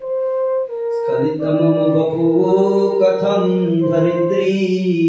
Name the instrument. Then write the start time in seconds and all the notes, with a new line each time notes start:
horn
0.00 C5
0.68 A#4
1.38 D5
2.09 A#4
3.80 C5